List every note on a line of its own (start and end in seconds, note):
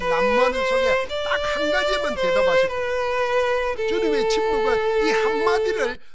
0.00 0.52 B4
0.52 1.06 C5
1.09 2.15 D5
2.15 2.68 C5
2.68 3.76 B4
3.76 5.93 A4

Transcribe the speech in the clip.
난무하는 속에 딱한 가지만 대답하셨거든요. 주님의 침묵은 이 한마디를